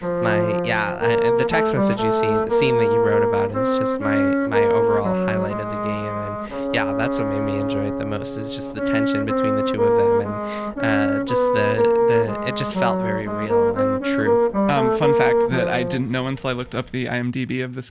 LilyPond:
\new Staff \with { instrumentName = "bassoon" } { \time 4/4 \tempo 4 = 120 f2 ais4 a8 g8 | a4 ais2 c'4 | cis'4 ais4 fis4 gis4~ | gis4 cis2.~ |
cis4. cis'4 c'4 ais8~ | ais8 gis4 cis'4 b4 ais8~ | ais8 gis4 fis4 gis8 ais8 c'8 | cis'8 ais8 g8 a8 ais4 f4 | }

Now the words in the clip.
my yeah I, the text message you seen scene that you wrote about is just my my overall highlight of the game and yeah that's what made me enjoy it the most is just the tension between the two of them and uh, just the the it just felt very real and true. Um, fun fact that I didn't know until I looked up the IMDb of this